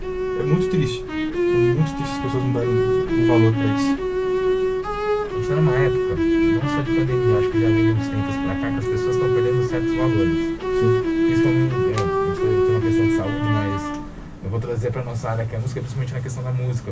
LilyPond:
\new Staff \with { instrumentName = "viola" } { \time 4/4 \tempo 4 = 136 fis'2~ fis'8 dis'8 f'4 | cis'2 fis'4 e'4 | cis'4 fis'2 gis'4 | fis'2 e'4 d'8 e'8 |
fis'4 e'4 cis'2 | fis'2 e'2 | fis'4 e'4. fis'8 g'4 | fis'4 e'4 d'2 | }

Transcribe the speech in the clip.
É muito triste. É muito triste as pessoas não darem o, o valor para isso. A gente está numa época, não só de pandemia, acho que já vem de uns tempos para cá, que as pessoas estão perdendo certos valores. Sim. Principalmente, é, a gente tá, tem uma questão de saúde, mas eu vou trazer para nossa área que é a música, principalmente na questão da música,